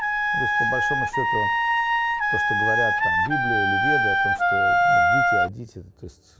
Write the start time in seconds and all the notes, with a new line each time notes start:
0.00 G#5
1.12 A#5
2.19 G#5
2.99 A5
3.29 G5
4.38 F5